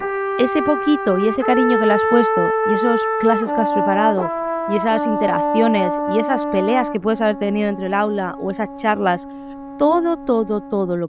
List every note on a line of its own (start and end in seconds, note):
0.00 1.39 G4
1.40 3.46 A4
3.46 4.15 D4
4.20 4.89 E4
4.89 6.98 D4
6.98 10.99 C#4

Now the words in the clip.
ese poquito y ese cariño que le has puesto y esas clases que has preparado y esas interacciones y esas peleas que puedes haber tenido entre el aula o esas charlas, todo, todo, todo lo